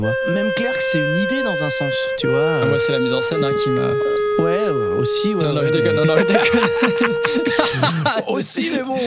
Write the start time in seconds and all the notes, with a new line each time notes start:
0.02 C5
2.20 A#4
3.31 G#4
5.57 A#4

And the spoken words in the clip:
vois. Même clair que c'est une idée dans un sens, tu vois. Ah, Moi, c'est la mise en scène hein, qui m'a. Ouais, ouais, aussi. Ouais, non, non, ouais, je déconne. mais- Non, non, je déconne. aussi, mais bon.